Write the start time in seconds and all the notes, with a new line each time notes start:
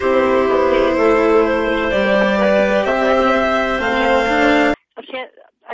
0.00 C4 E4 G4 C5
0.48 B3
0.96 A3 A4
1.43 C5
1.90 G3 G4 D5
2.37 B4
2.83 C4 C5 E5
3.79 A3 C4 F5
4.28 D4